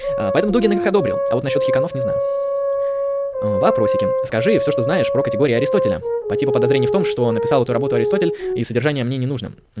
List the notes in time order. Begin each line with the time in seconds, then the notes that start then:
0.00 C#5
0.48 F4
0.93 C#5
1.44 C5
1.89 C#5
3.33 C5
4.29 C#5
5.51 C5
6.01 A#4
6.21 G#4
7.17 A#4
7.65 G#4
8.39 F#4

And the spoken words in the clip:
Поэтому Дугин их одобрил, а вот насчет хиканов не знаю. Э, вопросики. Скажи все, что знаешь про категории Аристотеля. По типу подозрений в том, что написал эту работу Аристотель, и содержание мне не нужно.